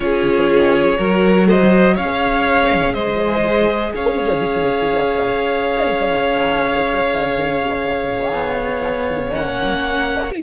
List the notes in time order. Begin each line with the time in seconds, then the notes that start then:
0.00 C#4 F4 G#4 C#5
0.97 F#3 F#4 A#4
1.48 C5 D#5
1.94 C#4 C#5 F5
2.01 G#4
2.93 G#3 C5 D#5
3.94 C#4 C#5 F5
8.33 B3
9.31 A#3 C#4 F#5